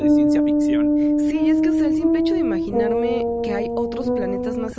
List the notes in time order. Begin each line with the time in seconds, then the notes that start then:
0.00 D4
1.33 D#4
2.00 E4
2.72 A#3
4.03 B3